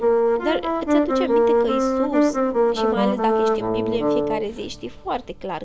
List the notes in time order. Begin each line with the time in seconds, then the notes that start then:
0.00 A#3
0.38 F4
0.62 E4
0.86 D4
1.07 C4
1.27 A#3
1.66 C4
2.12 D4
2.32 C4
2.53 A#3
2.75 A3
2.94 G3
3.16 A3
3.58 A2
3.98 D3